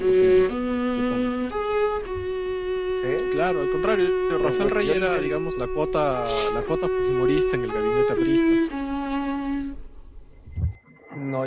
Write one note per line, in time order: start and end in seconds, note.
0.00 0.49 F#3
0.49 1.50 B3
1.50 2.01 G#4
2.06 6.14 F#4
6.14 6.65 G#4
6.67 7.69 F#4
7.69 8.17 G#4
8.17 8.68 E4
8.70 9.72 C#4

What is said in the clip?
Fujimorista. Total. ¿Sí? Claro, al contrario, Rafael yo- Rey era, digamos, la cuota, la cuota fujimorista en el gabinete aprista. No,